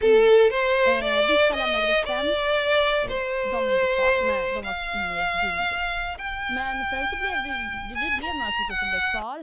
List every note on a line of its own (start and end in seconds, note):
0.01 0.50 A4
0.50 1.01 C5
1.01 1.52 D5
1.52 2.03 D#5
2.05 3.07 D5
3.08 4.62 C5
4.63 6.17 F5
6.17 7.94 G5
7.94 8.20 G#5
8.21 8.69 A#5
8.69 9.21 F#5